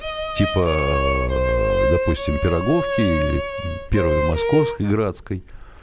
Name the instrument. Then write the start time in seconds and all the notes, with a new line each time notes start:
violin
0.00 D#5
0.65 C#5
1.28 C5
2.15 C#5
3.92 C5
4.33 A#4